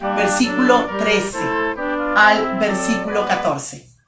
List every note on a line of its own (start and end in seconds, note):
0.00 0.42 G3
0.00 0.41 A#3
0.00 0.42 D4
0.00 0.43 G4
0.42 0.86 F#3
0.42 0.89 D4
0.42 0.86 A4
0.42 1.32 D5
0.87 1.32 G3
0.87 1.33 G4
0.87 1.31 A#4
1.32 1.74 A3
1.32 1.76 E4
1.32 1.75 A4
1.32 1.76 C5
1.74 2.18 B3
1.74 2.21 D4
1.74 1.97 G4
1.74 2.20 D5
1.97 2.19 F4
2.18 2.62 C4
2.18 3.08 C4
2.18 2.65 E4
2.18 2.65 E5
2.66 3.09 F#3
2.66 3.06 A4
2.66 3.50 D5
3.06 3.50 G#3
3.06 3.50 B3
3.06 3.50 B4